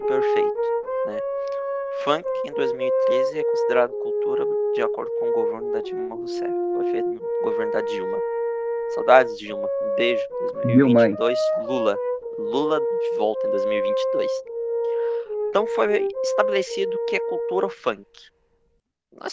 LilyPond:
\new Staff \with { instrumentName = "horn" } { \time 4/4 \tempo 4 = 108 gis'4 ais'8 c''8 cis''2 | c''8 ais'8 c''4 ais'4 gis'4~ | gis'4 ais'4 gis'8 fis'8 f'4~ | f'4 ais'2.~ |
ais'4 cis''4. b'8 cis''8 ais'8 | dis''4 cis''8 b'8 ais'2 | c''2 ais'4. gis'8 | ais'8 g'8 c''4 ais'2 | }